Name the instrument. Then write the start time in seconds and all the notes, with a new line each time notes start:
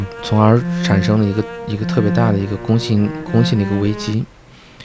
cello
0.00 A#3
0.59 F3
1.18 A#3
1.80 F3
2.38 A#2
2.98 D#3
3.26 F3
3.55 G3
3.86 G#3